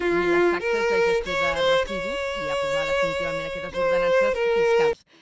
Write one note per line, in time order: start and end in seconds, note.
0.00 0.60 F4
0.60 1.22 A#4
1.25 1.54 C#5
1.54 1.85 C5
1.86 3.71 C#5
3.73 4.34 C5
4.34 4.93 A#4